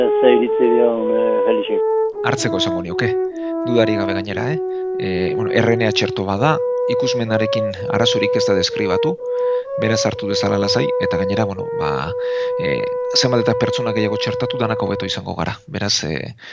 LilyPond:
\new Staff \with { instrumentName = "horn" } { \time 4/4 \tempo 4 = 126 gis'4 a'4 b'4. a'8~ | a'8 gis'8 e'4 fis'4 e'4~ | e'4 fis'2.~ | fis'4~ fis'16 b'2 cis''8.~ |
cis''16 b'2 ais'4 b'8.~ | b'16 cis''4 b'2~ b'8.~ | b'16 ais'4 b'2~ b'8.~ | b'1 | }